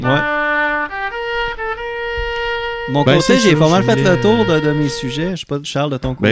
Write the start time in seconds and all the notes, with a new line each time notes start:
0.03 D4
0.89 G4
1.11 A#4
1.57 A4
1.76 A#4
3.10 C5
3.53 A#4